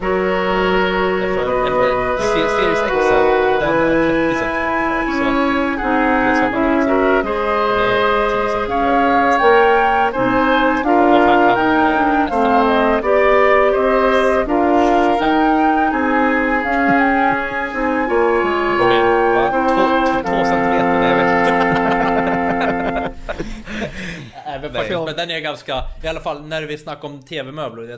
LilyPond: <<
  \new Staff \with { instrumentName = "flute" } { \time 4/4 \tempo 4 = 83 cis''2 dis''4 e''4 | fis''4 gis''2. | fis''4 e''4 dis''2 | f''4 g''4 gis''4 f''4 |
g''4 f''8 dis''8 d''4 dis''4 | f''4 g''4 gis''4 f''8 g''8 | gis''2 g''2 | f''1 | }
  \new Staff \with { instrumentName = "oboe" } { \time 4/4 ais'2 b'2~ | b'2. cis''4 | gis'4. ais'8 c''2 | cis''2 c''4 ais'4~ |
ais'4 c''4 d''4 c''4 | ais'2 gis'2~ | gis'4 cis''2 c''4 | a'1 | }
  \new Staff \with { instrumentName = "clarinet" } { \time 4/4 fis'2. gis'4 | fis'4 e'2. | dis'4 e'8 fis'8 gis'2~ | gis'4 ais'4 dis'4 f'4 |
dis'8 d'8 c'4 g'2 | f'4 dis'2 cis'4~ | cis'8 dis'8 f'2 e'4 | c'1 | }
  \new Staff \with { instrumentName = "bassoon" } { \time 4/4 fis2 b4 gis4 | dis4 e4 e'4 cis'4 | c'4 cis'4 gis2 | cis'4 ais4 c'4 d'4 |
dis'4 a4 b4 c'4 | d'4 dis'4 c'4 cis'4~ | cis'8 c'8 ais8 gis8 ais4 c'4 | f1 | }
>>